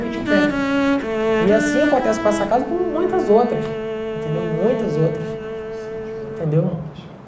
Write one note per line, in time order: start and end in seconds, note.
0.01 0.26 E4
0.26 0.50 D4
0.50 1.00 C#4
1.02 1.48 A3
1.48 1.98 D4
1.99 2.49 E4
2.49 6.44 A3